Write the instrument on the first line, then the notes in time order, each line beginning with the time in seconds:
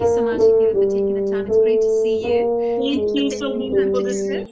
tuba
0.00 A#3
0.38 A3
0.73 G3
1.48 A3
2.23 A#3
2.95 G#3
3.71 G3